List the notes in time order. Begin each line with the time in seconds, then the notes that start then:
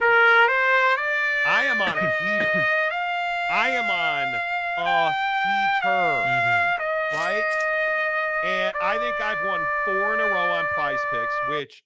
0.00 A#4
0.48 C5
0.96 D5
1.94 D#5
2.90 F5
4.85 G5
5.81 F5
6.78 D#5
8.73 D5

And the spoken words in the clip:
picks. I am on a heater. I am on a heater, Mm-hmm. right? And I think I've won four in a row on prize picks, which